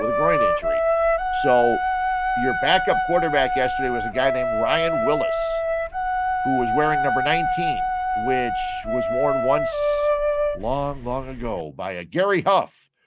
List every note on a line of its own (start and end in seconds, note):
0.00 0.59 D5
0.62 1.17 E5
1.17 4.11 F#5
4.13 5.89 E5
5.91 8.83 F#5
8.83 9.71 E5
9.71 10.60 D5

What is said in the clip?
with a groin injury. So your backup quarterback yesterday was a guy named Ryan Willis, who was wearing number 19, which was worn once long, long ago by a Gary Huff,